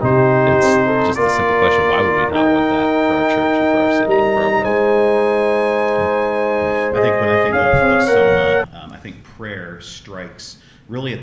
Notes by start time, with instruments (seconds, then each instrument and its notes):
0.00 tuba C3, trombone D#4, horn G4, trumpet C5
0.61 tuba C4
0.86 horn A4
1.15 tuba A#3, trombone F4, horn A#4, trumpet D5
2.30 tuba D#4, trombone D#4, trumpet G5
4.06 tuba G3, trumpet A#5
4.63 tuba G#3, horn C5, trumpet G#5
6.94 trombone G#4, trumpet D#5
7.52 tuba C#4, horn C#5, trumpet F5
7.80 tuba C4
8.06 tuba A#3, trombone A#4, trumpet F#5